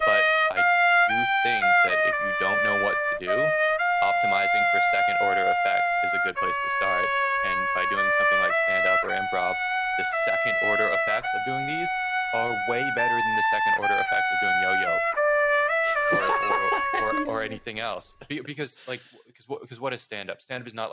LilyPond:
\new Staff \with { instrumentName = "trumpet" } { \time 4/4 \tempo 4 = 111 dis''4 f''4 g''4 f''8 dis''8 | d''2 dis''4 f''4~ | f''2.~ f''8. cis''16~ | cis''2~ cis''8. d''4 e''16~ |
e''8. fis''2 e''4~ e''16~ | e''8. fis''2.~ fis''16 | a''4. g''8 fis''4. e''8 | d''4 e''8 d''8 cis''2 | }